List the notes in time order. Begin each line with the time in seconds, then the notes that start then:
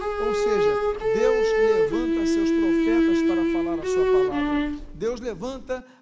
0.00 G#4
1.00 A4
1.90 E4
3.83 F#4
4.31 D4